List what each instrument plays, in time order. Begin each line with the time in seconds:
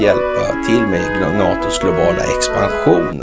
0.00 bassoon B3, clarinet F#4, oboe B4, flute D5
0.43 bassoon C#4, clarinet E4, oboe G#4, flute C#5
0.89 bassoon G#3, clarinet D#4, flute B4
1.31 bassoon C#4, clarinet E4, flute E5
1.57 bassoon B3
1.79 bassoon A#3, clarinet F#4, oboe C#5
2.01 bassoon F#3
2.23 bassoon B3, oboe B4, flute D#5
2.48 bassoon A3
2.64 bassoon G#3, clarinet G#4, flute E5
2.90 clarinet F#4, flute D#5